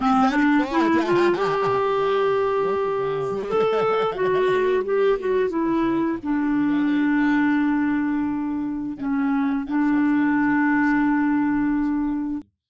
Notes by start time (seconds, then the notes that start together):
0.00 C4
0.30 D4
0.70 E4
1.04 F4
1.36 G4
3.48 A4
4.14 F#4
4.84 G4
5.19 F#4
5.49 E4
6.22 D4
8.97 C#4
9.66 D4